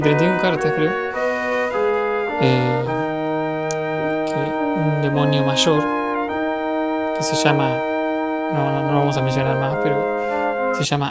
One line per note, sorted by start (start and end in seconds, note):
0.00 0.58 B3
0.00 0.56 D#4
0.00 1.12 F#4
0.00 0.56 B4
0.56 1.13 A#3
0.56 1.71 F#4
0.56 1.13 C#5
1.12 1.71 B3
1.12 2.26 B4
1.12 1.70 D#5
1.70 2.29 G#3
1.70 2.27 G#4
1.70 2.84 F5
2.26 2.83 A#3
2.26 2.85 D4
2.26 5.12 A#4
2.83 3.97 D#3
2.83 5.71 D#4
2.83 5.15 G5
4.01 4.58 D#4
4.58 5.14 D4
5.12 5.71 C4
5.12 5.69 C5
5.12 6.15 G#5
5.72 6.29 D4
5.72 6.27 F4
5.72 9.12 A#4
6.15 6.29 F5
6.27 10.27 D#4
6.27 8.84 D#4
6.27 9.71 G5
8.84 9.13 D4
9.12 9.43 C4
9.12 10.84 C5
9.43 9.70 A#3
9.70 10.84 G#3
9.70 10.85 F5
10.27 10.56 D4
10.56 10.85 C4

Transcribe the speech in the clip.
31 cartas creo, eh, que un demonio mayor, que se llama, no, no, no lo vamos a mencionar más, pero se llama